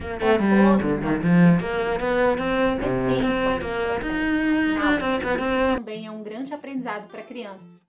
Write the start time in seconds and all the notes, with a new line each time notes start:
0.00 A#3
0.21 A3
0.39 G3
0.82 D3
1.01 D#3
1.22 F3
1.59 A#3
2.00 B3
2.38 C4
2.81 C3
3.21 C4
3.61 A#3
4.01 D#4
4.80 D4
5.00 C4
5.23 B3
5.38 C4